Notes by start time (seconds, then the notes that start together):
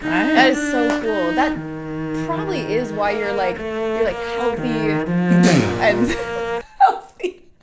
0.02 D#4
0.52 D4
1.04 D#4
1.55 D#3
3.05 A#3
3.57 A3
4.08 A#3
4.57 D#3
5.06 F3
5.57 A#2
6.10 A#3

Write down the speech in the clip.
right. That is so cool. That probably is why you're like you're like healthy and you and healthy.